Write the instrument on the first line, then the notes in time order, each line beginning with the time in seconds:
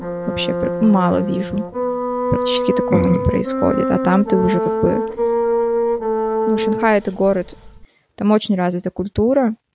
bassoon
0.00 F3
1.71 B3
3.42 C4
4.24 A3
5.15 A#3
5.98 A3